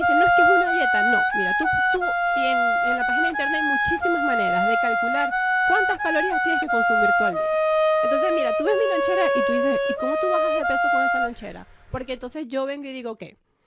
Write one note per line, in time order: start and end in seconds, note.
0.00 0.65 F5
0.65 1.30 F#5
1.30 1.63 G#5
1.63 1.97 F#5
2.00 2.98 F5
2.98 3.31 F#5
3.33 3.99 G#5
4.00 5.29 F5
5.29 5.96 F#5
5.97 6.30 G#5
6.30 6.64 F#5
6.67 7.32 F5
7.32 8.64 D#5
8.64 9.96 C#5
9.96 10.61 D#5
10.61 11.28 F5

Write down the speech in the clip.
dice, no, es que es una dieta. No, mira, tú, tú y en, en la página de internet hay muchísimas maneras de calcular cuántas calorías tienes que consumir tú al día. Entonces, mira, tú ves mi lonchera y tú dices, ¿y cómo tú bajas de peso con esa lonchera? Porque entonces yo vengo y digo, ok,